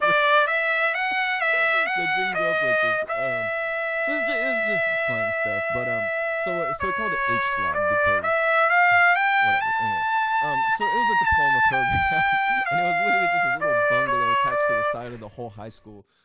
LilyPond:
\new Staff \with { instrumentName = "trumpet" } { \time 4/4 \tempo 4 = 128 d''4 e''4 fis''4 e''4 | fis''4 dis''4. e''4.~ | e''1~ | e''2~ e''8 cis''4.~ |
cis''8 d''4 e''4 f''4 g''8~ | g''8 a''2~ a''8 ais''4 | a''4 g''2 f''4~ | f''4 d''4 cis''4 d''4 | }